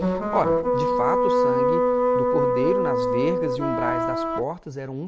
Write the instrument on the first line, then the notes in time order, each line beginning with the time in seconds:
bassoon
0.00 F#3
0.19 G#3
0.41 E3
0.62 B3
3.58 E4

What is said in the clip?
Ora, de fato, o sangue do cordeiro nas vergas e umbrais das portas era um